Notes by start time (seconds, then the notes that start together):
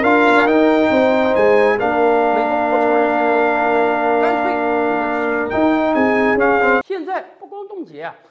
0.00 D4 F4 A#4 F5
0.45 D#4 G5
0.90 C4 C5
1.35 G#3 G#5
1.78 A#3 D4 A#4 F5
5.50 D#4 G5
5.94 C4 G#4 G#5
6.34 C#4 F5
6.61 C4